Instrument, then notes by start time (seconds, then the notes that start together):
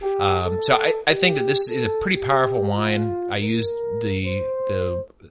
horn
0.01 G4
0.41 A4
1.07 G4
1.67 A4
2.12 G4
2.73 F4
3.40 A#4
4.23 C5